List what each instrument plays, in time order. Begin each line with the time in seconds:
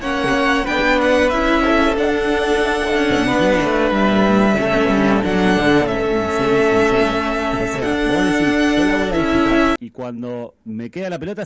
0.00 cello A#3, viola C#4, violin C#5 F#5
0.64 cello B3, viola D4, violin B4 G5
1.01 violin F#5
1.29 cello C#4, viola E4, violin E5
1.63 violin A4
1.96 cello D4, viola D4, violin F#5
2.95 cello C#4
3.26 cello B3, violin B4
3.60 cello A3
3.91 cello G3, violin E5
4.57 cello A3, viola C#4, violin A4
4.88 cello G3
5.22 cello F#3, viola D4, violin F#5
5.56 cello D3
5.86 cello A3, viola C#4, violin E5
7.81 cello D4, viola D4, violin F#5
9.12 cello C#4, viola E4, violin E5